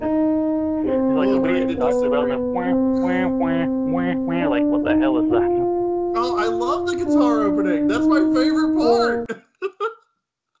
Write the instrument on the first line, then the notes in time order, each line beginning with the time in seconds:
tuba
0.00 D#4
0.86 C4
1.76 B3
2.64 C4
4.40 D4
4.85 D#4
5.29 F4
7.05 D4
7.94 D#4
8.82 A#3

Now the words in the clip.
just it's like We'll the way it to starts the wah, wah, wah, wah, wah, like what the hell is that? oh, I love the guitar opening. That's my favorite part.